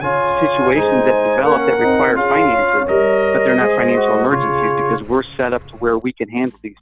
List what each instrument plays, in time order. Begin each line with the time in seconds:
0.00 tuba C#3, trombone F4, horn C#5, trumpet G#5
0.74 tuba G#3, trombone D#4, horn C5
1.43 tuba A#3, trombone C#4, horn A#4, trumpet F#5
1.79 tuba C4, trombone D#4
2.15 tuba C#4, trombone F4, horn G#4, trumpet F5
2.50 horn C#5
2.87 tuba G3, trombone A#4, trumpet D#5
3.59 tuba G#3, trombone G#4, horn C5
3.96 trombone F#4
4.28 tuba C#3, trombone F4, horn G#4, trumpet C#5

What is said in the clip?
situations that develop that require finances, but they're not financial emergencies because we're set up to where we can handle these